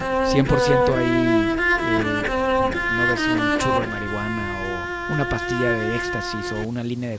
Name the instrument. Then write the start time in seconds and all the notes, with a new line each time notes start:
cello
0.00 C4
0.48 B3
0.92 E4
1.57 F4
1.79 E4
2.02 D4
2.27 C4
2.72 F4
3.17 D#4
3.38 D4
3.59 C4
3.84 F4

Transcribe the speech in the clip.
100% ahí. Eh, no ves un churro de marihuana o una pastilla de éxtasis o una línea de